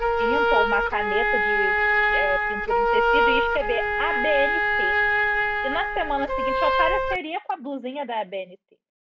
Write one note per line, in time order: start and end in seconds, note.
0.00 0.90 A#4
0.91 2.68 G#4
2.68 3.57 A#4
3.59 6.28 G#4
6.28 7.16 C5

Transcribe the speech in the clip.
tinta ou uma caneta de é, pintura em tecido e escrever ABNT. E na semana seguinte eu apareceria com a blusinha da ABNT.